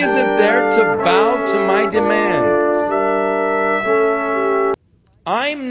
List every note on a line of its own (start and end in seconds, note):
0.00 0.95 G3
0.00 0.97 D4
0.00 0.49 A#4
0.00 0.47 G5
0.47 1.43 A4
0.47 0.95 F5
0.95 1.90 A3
0.95 1.93 C#4
0.95 1.94 E5
1.43 1.91 G4
1.91 2.40 A#3
1.91 3.83 D4
1.91 2.87 F4
1.91 2.90 D5
2.40 2.87 A3
2.87 3.82 G3
2.87 3.84 A#4
2.87 4.74 E5
3.83 4.74 A3
3.83 4.74 C#4
3.83 4.33 A4
4.33 4.74 G4